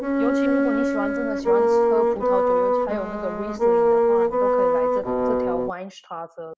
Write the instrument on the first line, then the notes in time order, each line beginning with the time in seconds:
bassoon
0.00 C#4
1.44 A#3
2.19 B3
2.87 G#3
3.58 A#3
4.30 B3
5.03 B2